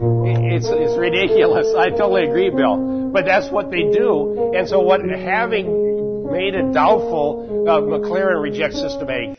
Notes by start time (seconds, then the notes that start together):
0.00 A#2
0.63 A#3
1.27 A3
1.90 A#3
2.52 C4
3.12 C#4
3.76 G#3
4.37 A#3
4.68 G#3
5.02 F#3
5.63 G#3
6.24 C#4
6.56 C4
6.88 A#3
7.47 G#3
8.73 C#4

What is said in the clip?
It's. It's, ridiculous. I totally agree, Bill. But that's what they do. And so what, having made it doubtful, uh, McLaren rejects systematic